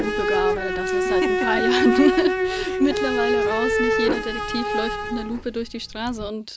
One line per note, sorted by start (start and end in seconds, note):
0.00 0.56 G#4
0.56 2.91 F#4
2.91 3.49 G#4
3.49 4.08 A4
4.12 5.30 G#4